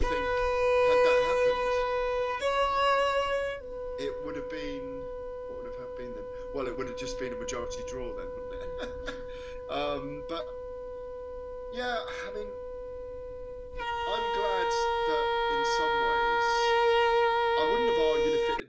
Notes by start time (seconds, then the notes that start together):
0.02 B4
2.40 C#5
3.59 B4
13.79 A#4